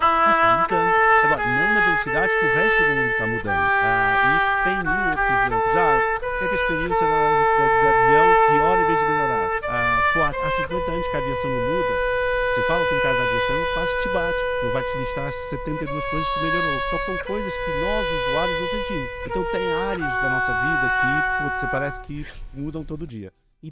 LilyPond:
\new Staff \with { instrumentName = "oboe" } { \time 4/4 \tempo 4 = 87 e'4 a'4 gis'4 a'4~ | a'4 g'2 fis'8 g'8 | a'4 b'4 a'2~ | a'2 d''4 c''8 b'8~ |
b'1~ | b'2. cis''4~ | cis''4 b'2. | ais'4 fis'2. | }